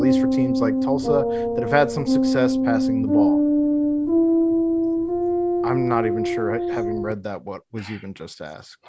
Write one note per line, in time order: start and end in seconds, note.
0.00 1.02 C4
1.04 2.05 A#3
2.05 3.06 C4
3.06 4.06 D4
4.06 5.07 E4
5.07 7.10 F4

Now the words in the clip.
least for teams like Tulsa that have had some success passing the ball. I'm not even sure, having read that, what was even just asked.